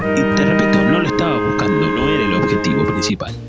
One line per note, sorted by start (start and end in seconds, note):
0.00 1.04 G3
0.00 3.10 D#4
0.00 1.04 A#4
0.00 1.03 D#5
1.05 3.10 G#3
1.05 3.10 G#4
1.05 3.10 C5